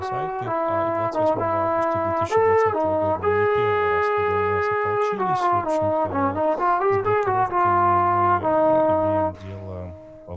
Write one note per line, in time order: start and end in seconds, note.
0.00 0.46 F#4
0.46 1.13 E4
1.13 1.36 D#4
1.39 2.30 E4
2.30 2.73 A4
2.73 3.19 D#4
3.22 5.18 G#4
5.18 5.41 F#4
5.41 5.64 F4
5.64 6.10 D#4
6.11 6.34 C#4
6.34 6.57 D#4
6.58 6.80 F4
6.80 7.03 G4
7.04 7.26 G#4
7.26 7.49 F#4
7.50 8.41 F4
8.41 9.34 D#4